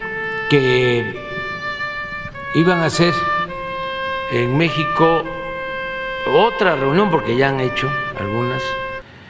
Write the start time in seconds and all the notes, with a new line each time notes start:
0.00 A4
1.14 D5
2.33 C#5
2.92 D5
3.48 C5
4.65 D5
5.24 C5
7.56 D5
8.14 C5